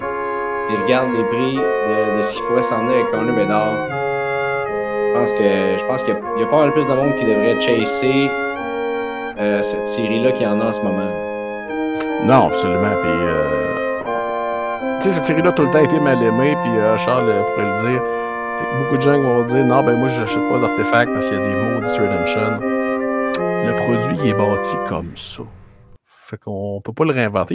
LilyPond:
<<
  \new Staff \with { instrumentName = "trumpet" } { \time 4/4 \tempo 4 = 77 cis''2 dis''4 cis''4 | fis''4 f''4 dis''2 | cis''4 dis''4 f''4 g''4 | gis''2. g''4 |
f''4 dis''4 g''2 | a''2 f''4 d''4~ | d''4 g''4 f''4 dis''4 | f''4 dis''8 d''8 dis''4 d''4 | }
  \new Staff \with { instrumentName = "horn" } { \time 4/4 gis'4 ais'4 c''4 ais'4~ | ais'8 c''8 cis''4 c''2 | ais'4 gis'2 ais'4 | c''2. ais'4 |
c''2 d''4 c''4~ | c''2. ais'4~ | ais'2. c''4 | d''4 c''2 b'4 | }
  \new Staff \with { instrumentName = "trombone" } { \time 4/4 f'2 fis'4 f'4 | fis'4 gis'2. | f'4 dis'4 cis'2 | dis'2.~ dis'8 d'8 |
c'2 f'4 e'4 | f'1~ | f'4 dis'4 f'4 g'4 | gis'4 g'4 gis'4 g'8 f'8 | }
  \new Staff \with { instrumentName = "tuba" } { \time 4/4 cis'4 ais4 a4 ais4 | dis4 cis4 gis2 | ais4 c'4 cis'4 ais4 | gis2. dis'4 |
a2 ais4 c'4 | f2 a4 ais4~ | ais4 dis'4 d'4 c'4 | b4 c'4 f4 g4 | }
>>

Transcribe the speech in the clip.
Puis regarde les prix de, de ce qui pourrait s'en avec Connor Bedard. Je pense que je pense qu'il y a- pas mal plus de monde qui devrait chasser euh, cette série-là qu'il y en a en ce moment. Non, absolument. Puis, euh, tu sais, cette série-là, tout le temps, été mal aimée. Puis, euh, Charles pourrait le dire. Beaucoup de gens vont dire Non, ben moi, je n'achète pas d'artefacts parce qu'il y a des maudits Redemption. Le produit, il est bâti comme ça. Fait qu'on ne peut pas le réinventer.